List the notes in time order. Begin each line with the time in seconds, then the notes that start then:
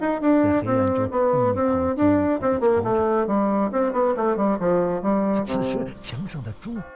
0.00 D#4
0.21 D4
0.64 C4
1.11 B3
1.54 C4
1.96 D4
2.41 C4
2.60 A#3
2.83 A3
3.27 G3
3.71 C4
3.92 B3
4.16 A3
4.36 G3
4.59 F3
5.02 G3
5.46 C3